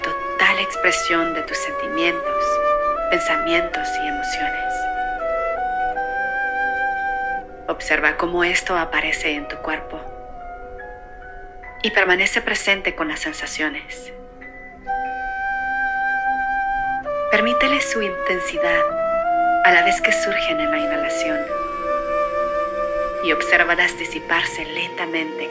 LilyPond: \new Staff \with { instrumentName = "flute" } { \time 4/4 \tempo 4 = 81 cis''4 e''4 cis''4 d''4 | e''4 fis''2 e''8 fis''8 | g''2 fis''2~ | fis''1~ |
fis''1 | g''2. d''4 | cis''4 d''8 e''8 f''4 e''4~ | e''4 d''2. | }